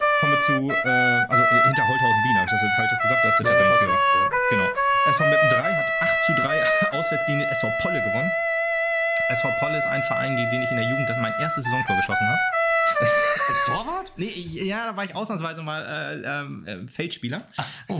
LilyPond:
\new Staff \with { instrumentName = "trumpet" } { \time 4/4 \tempo 4 = 139 d''4. e''8 fis''4 e''4 | a''4.~ a''16 fis''4~ fis''16 e''4 | d''4 cis''4 b'4 cis''4 | dis''4 e''2 dis''4 |
e''1~ | e''1~ | e''2. a''8 g''8 | fis''4 e''4 d''4 cis''4 | }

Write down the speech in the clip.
kommen wir zu, äh, also äh, hinter Holthausen Bienen, habe ich, das- hab ich das gesagt, das ist der Ja, das hast du Tabellenführer. ja. Genau. SV Meppen 3 hat 8 zu 3 auswärts gegen den SV Polle gewonnen. SV Polle ist ein Verein, gegen den ich in der Jugend mein erstes Saisontor geschossen habe. Als Torwart? Nee, ich, ja, da war ich ausnahmsweise mal äh, ähm, äh, Feldspieler.